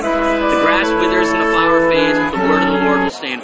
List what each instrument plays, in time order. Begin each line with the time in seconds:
0.00 bassoon G#3, clarinet E4, oboe B4, flute E5
0.40 flute D5
0.79 bassoon A3, flute C#5
1.16 oboe A4
1.56 bassoon E3, flute B4
1.92 clarinet D4, oboe G#4
2.32 bassoon F#3, clarinet C#4, oboe A4, flute A4
2.72 oboe G#4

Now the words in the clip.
the grass withers and the flower fades, but the word of the Lord will stand